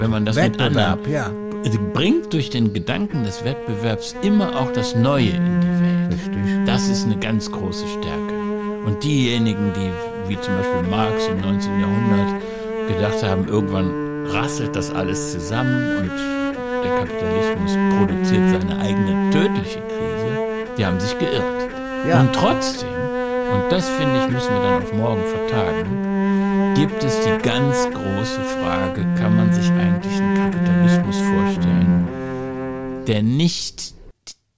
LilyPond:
\new Staff \with { instrumentName = "cello" } { \time 4/4 \tempo 4 = 58 gis2. ais4 | b4 f4 g4 gis4~ | gis4 ais4 b8 a8 g4 | a4 d2 d'8 cis'8 |
b8 a8 g8 fis8 g4 a4 | b4 c'4 b4 c'8 b8 | a4 g4 a8 b8 c'4 | f4 g8 f8 g8 f,8 c4 | }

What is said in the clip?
Wenn man das Wettbewerb, mit anderen, ja. bringt durch den Gedanken des Wettbewerbs immer auch das Neue in die Welt. Richtig. Das ist eine ganz große Stärke. Und diejenigen, die, wie zum Beispiel Marx im 19. Jahrhundert, gedacht haben, irgendwann rasselt das alles zusammen und der Kapitalismus produziert seine eigene tödliche Krise, die haben sich geirrt. Ja. Und trotzdem, und das finde ich, müssen wir dann auf morgen vertagen, gibt es die ganz große Frage, kann man sich eigentlich einen Kapitalismus vorstellen, der nicht